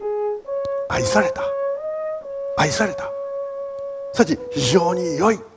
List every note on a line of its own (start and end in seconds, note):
0.00 0.42 G#4
0.44 0.89 C#5
0.90 1.34 C5
1.34 1.76 C#5
1.76 2.21 D#5
2.22 4.34 C#5
4.36 5.26 B4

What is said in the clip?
愛された。愛された。さち非常に良い